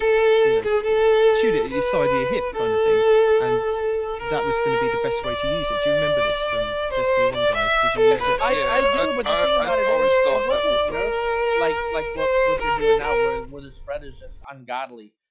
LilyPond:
\new Staff \with { instrumentName = "violin" } { \time 4/4 \tempo 4 = 143 a'4. gis'8 a'2 | b'2 a'2~ | a'2 ais'2~ | ais'8 d''2.~ d''8~ |
d''8 c''4 d''8 e''4 a'8 b'8 | cis''2 d''4 c''4~ | c''4 d''4 ais'2~ | ais'4 c''4 ais'8 a'8 ais'4 | }